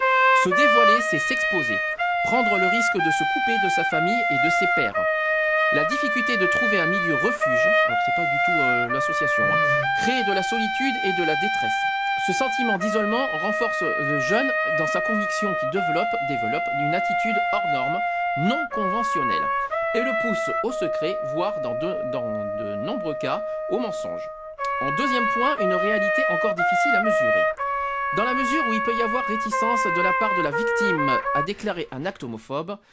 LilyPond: \new Staff \with { instrumentName = "trumpet" } { \time 4/4 \tempo 4 = 61 c''8 d''8 dis''4 f''4 g''4 | f''4 dis''4 d''4. dis''8 | f''4 d''4 g''2~ | g''4 dis''2. |
f''2. cis''4 | e''4 dis''2.~ | dis''4 cis''4 dis''4 f''8 dis''8 | cis''2 c''4 ais'8 c''16 cis''16 | }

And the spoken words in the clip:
Se dévoiler, c'est s'exposer. Prendre le risque de se couper de sa famille et de ses pairs. La difficulté de trouver un milieu refuge, alors c'est pas du tout euh, l'association, hein, créer de la solitude et de la détresse. Ce sentiment d'isolement renforce le jeune dans sa conviction qu'il développe, développe une attitude hors norme, non conventionnelle, et le pousse au secret, voire dans de, dans de nombreux cas, au mensonge. En deuxième point, une réalité encore difficile à mesurer. Dans la mesure où il peut y avoir réticence de la part de la victime à déclarer un acte homophobe,